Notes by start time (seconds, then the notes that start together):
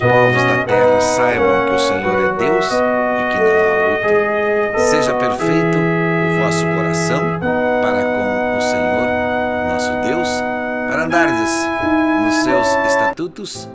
0.00 B2 B3 F#4 D#5
0.33 C#4
0.66 B3 D#4 B4 F#5
1.33 A#3 C#4 C#5
2.01 F#3 F#4 B4
2.37 A#4 E5
2.70 B3 B4 D#5
3.37 A3
4.02 G#3 G#4
4.73 B3 A4
5.06 F#4
5.37 E3 G#4 E5
7.41 B3 D#4 F#5
11.09 E4 G#5
11.82 D#4
12.46 C#4 C#5 A5